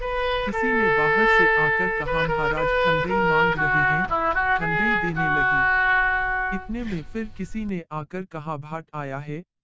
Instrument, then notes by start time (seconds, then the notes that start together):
oboe
0.00 B4
0.52 A4
2.06 B4
2.28 A#4
2.56 B4
3.08 A#4
3.56 F#4
4.09 E4
4.34 F#4
4.59 G#4
5.16 F#4